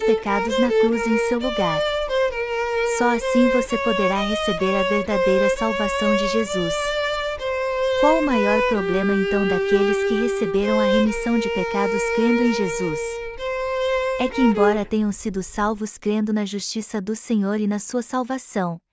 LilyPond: \new Staff \with { instrumentName = "violin" } { \time 4/4 \tempo 4 = 130 a'8 ais'8 c''8 a'8 ais'4 d''4~ | d''8 c''8 ais'2 c''4 | cis''4 dis''4 cis''4 c''4 | cis''2 d''2 |
c''2 b'4 g'4~ | g'2. c''4 | ais'1~ | ais'4 c''2 ais'8 gis'8 | }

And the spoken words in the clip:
pecados na cruz em seu lugar. Só assim você poderá receber a verdadeira salvação de Jesus. Qual o maior problema então daqueles que receberam a remissão de pecados crendo em Jesus? É que, embora tenham sido salvos crendo na justiça do Senhor e na sua salvação,